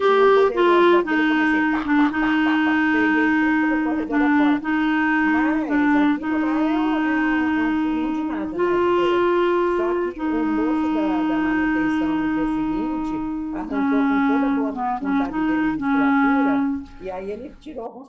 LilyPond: \new Staff \with { instrumentName = "clarinet" } { \time 4/4 \tempo 4 = 114 g'4 f'4 dis'4. d'8 | dis'2.~ dis'8. d'16~ | d'8. dis'2 d'4 dis'16~ | dis'1~ |
dis'16 f'2. dis'8.~ | dis'1~ | dis'2 cis'2 | b8 cis'8 dis'4 cis'2 | }